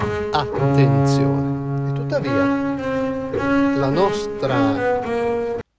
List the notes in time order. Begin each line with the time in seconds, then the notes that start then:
0.00 G#3
0.57 C#3
2.24 C#4
2.78 C4
3.37 C#4
3.93 G#3
4.50 C#4
4.75 B3
5.04 A#3